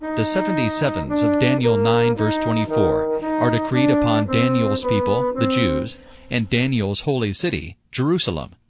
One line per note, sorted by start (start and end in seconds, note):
0.00 1.06 D#4
1.08 1.61 D4
1.62 2.16 A#3
2.16 2.68 D#4
2.68 3.20 D#3
3.20 3.72 D#4
3.72 4.26 D4
4.27 4.80 C4
4.81 5.33 B3
5.33 5.86 C4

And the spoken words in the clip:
The seventy sevens of Daniel 9 verse 24 are decreed upon Daniel's people, the Jews, and Daniel's holy city, Jerusalem.